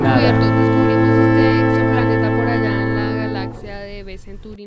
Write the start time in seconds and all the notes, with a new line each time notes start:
0.00 A2 C4 E4 A4